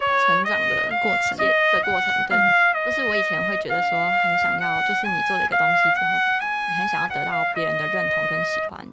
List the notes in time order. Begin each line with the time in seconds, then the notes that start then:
0.00 C#5
0.44 D#5
0.90 F5
1.37 D#5
1.83 F#5
2.30 F5
2.74 D#5
3.69 F5
4.59 F#5
5.04 G#5
5.51 F5
5.95 F#5
6.40 G#5
7.10 F#5
7.32 F5
7.55 D#5